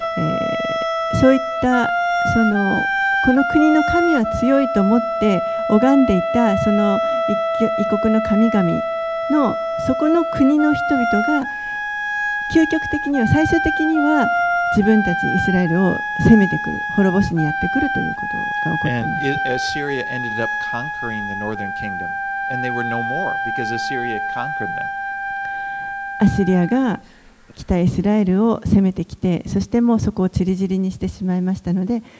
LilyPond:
\new Staff \with { instrumentName = "clarinet" } { \time 4/4 \tempo 4 = 71 e''2 f''4 g''4 | f''4 e''2.~ | e''1~ | e''8 f''4 gis''2 g''8~ |
g''8 f''4 g''4 gis''4.~ | gis''8 g''4 gis''4 g''4 gis''8~ | gis''4. g''2~ g''8~ | g''1 | }